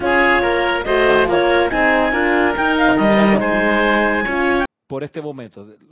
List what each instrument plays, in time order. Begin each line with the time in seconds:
0.00 cello C#4, horn F4, oboe G#4, clarinet C#5
0.41 cello A#3, oboe A#4
0.84 cello A3, horn F#4, oboe C5, clarinet D#5
1.28 cello A#3, horn F4, oboe A#4, clarinet C#5
1.69 cello C4, horn D#4, oboe G#4, clarinet G#5
2.12 cello D4, horn F4, oboe A#4
2.56 horn D#4, cello D#4, clarinet G5
2.77 clarinet F5
2.95 cello G3, clarinet D#5
3.39 cello G#3, oboe C5, clarinet G#5
4.24 cello C#4, horn F4, oboe C#5
4.59 clarinet G5